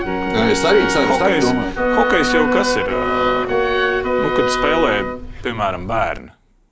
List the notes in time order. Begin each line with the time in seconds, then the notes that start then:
0.00 F#3 C#4 A#4 F#5
1.74 B3 F#4 D#5
2.31 B4
2.88 F#4 B4 D#5
3.47 A#3 C#5 F#5
4.02 B3 B4 D#5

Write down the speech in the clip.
Nē, es arī ceru, ka tas ir. Hokejs jau kas ir? Nu, kad spēlē, piemēram, bērni,